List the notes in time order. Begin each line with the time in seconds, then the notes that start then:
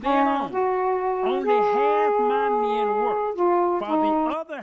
0.02 C#4
0.50 F#4
1.43 G#4
3.34 F4
3.86 D#4